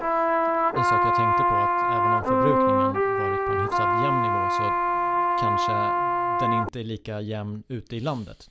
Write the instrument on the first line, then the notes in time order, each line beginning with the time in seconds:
trombone
0.00 E4
0.74 F4
2.24 C4
2.94 G4
3.70 F4